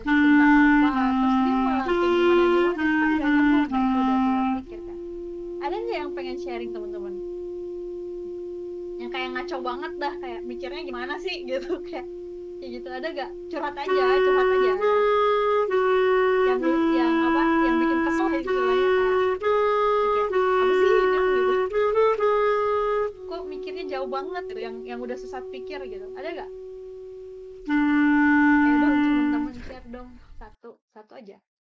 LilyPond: \new Staff \with { instrumentName = "clarinet" } { \time 4/4 \tempo 4 = 65 d'4 c'4 f'4 dis'8 d'8 | c'4 f'2.~ | f'1~ | f'2. fis'4 |
gis'4 fis'4 e'2 | fis'4 gis'4 fis'4. gis'16 a'16 | gis'4 fis'2.~ | fis'2 d'2 | }